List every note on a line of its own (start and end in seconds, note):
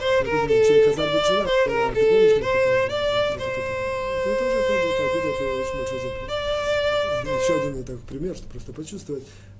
0.00 0.24 C5
0.24 0.48 A#4
0.48 0.96 A4
0.97 1.45 D5
1.45 1.68 C5
1.68 1.92 A#4
1.94 2.41 A4
2.41 2.89 C5
2.89 3.37 D5
3.38 6.28 C5
6.28 7.24 D5
7.25 7.73 C5